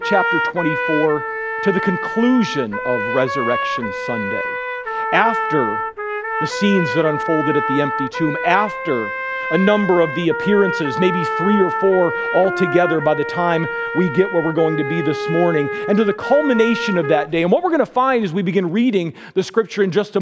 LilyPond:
\new Staff \with { instrumentName = "trumpet" } { \time 4/4 \tempo 4 = 111 ais'4 b'4 a'2~ | a'4 b'4 cis''4 b'4~ | b'4 a'2 gis'8 a'8 | b'4 a'2 b'4 |
c''2. ais'4 | a'2 ais'4 f'4 | ais'2. gis'4~ | gis'2 ais'4. gis'8 | }